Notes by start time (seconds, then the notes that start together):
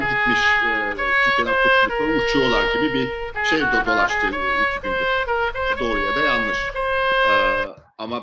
0.00 G#4
0.97 C#5
1.45 C5
1.88 A#4
3.35 G#4
3.59 F#4
3.85 F4
4.08 G#4
4.31 C#5
4.83 C5
5.26 A#4
5.54 C5
5.76 C#5
6.74 C5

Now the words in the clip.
gitmiş, e, Türkiye'den kurtuldukları uçuyorlar gibi bir şey do- dolaştı iki gündür. Doğru ya da yanlış. E, ama